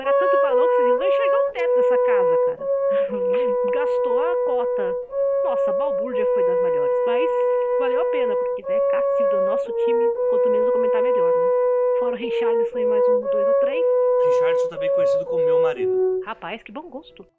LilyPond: \new Staff \with { instrumentName = "horn" } { \time 4/4 \tempo 4 = 118 cis''4 b'4 cis''4 b'4~ | b'4 cis''4 b'2~ | b'2 cis''2 | b'1~ |
b'4 cis''2 ais'4 | b'1 | ais'4 b'4 cis''4 b'4~ | b'4 cis''4 b'4 fis'4 | }